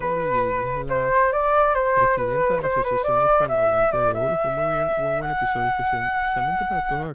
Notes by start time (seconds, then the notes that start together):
0.00 B4
0.89 C5
1.32 D5
1.74 C5
2.17 B4
2.62 C5
2.83 B4
3.03 D5
3.48 E5
3.91 D5
4.13 E5
5.21 F#5